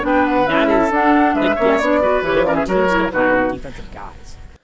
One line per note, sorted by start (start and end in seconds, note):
0.00 0.46 B3
0.00 0.44 D4
0.00 0.25 G5
0.06 0.69 B4
0.25 0.46 F#5
0.46 0.90 C#4
0.46 0.91 E4
0.46 0.90 E5
0.69 1.34 A4
0.90 1.34 D4
0.90 1.57 D4
0.90 1.34 F#5
1.34 1.55 G#3
1.34 1.55 B4
1.34 1.78 E5
1.55 1.80 A#3
1.55 1.80 C#4
1.55 1.99 C#5
1.78 2.21 B3
1.78 2.02 D4
1.78 2.22 D5
2.02 2.24 F#4
2.02 2.46 B4
2.21 2.65 E3
2.21 2.45 G4
2.21 2.44 C#5
2.44 2.66 C#4
2.44 2.54 A#4
2.44 2.55 D5
2.54 2.65 G#4
2.54 2.66 E5
2.66 3.11 F#3
2.66 2.88 F#4
2.66 3.12 A#4
2.66 3.11 C#5
2.89 3.10 E4
3.10 3.56 B2
3.10 3.54 D#4
3.10 3.56 F#4
3.10 3.54 B4